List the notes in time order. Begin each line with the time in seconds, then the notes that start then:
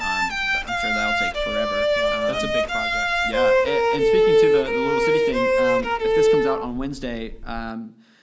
0.00 A5
0.30 G5
0.67 F5
1.34 D5
2.32 D#5
2.68 F5
3.32 C5
3.65 A#4
3.98 A4
4.65 A#4
5.32 C5
5.82 A#4
5.99 A4